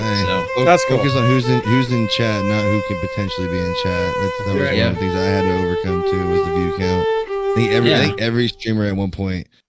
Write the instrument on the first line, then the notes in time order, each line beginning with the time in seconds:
violin
0.00 B4
0.47 C5
0.95 C#5
1.42 A4
1.63 B4
1.90 C5
3.27 B4
4.94 A4
5.86 G4
6.79 A4
7.27 G4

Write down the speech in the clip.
Hey, So That's cool. Focus on who's in who's in chat, not who can potentially be in chat. That's that was Right. one Yeah. of the things I had to overcome too was the view count. I think every I think every streamer at one point